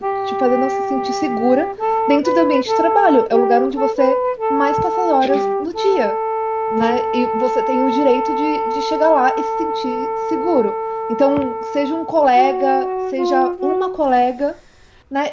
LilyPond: \new Staff \with { instrumentName = "saxophone" } { \time 4/4 \tempo 4 = 137 g'1 | a'4 b'4 a'4. g'8~ | g'8 a'8 b'4 a'2 | g'4 a'2.~ |
a'1~ | a'1~ | a'1 | fis'2 f'4 fis'4 | }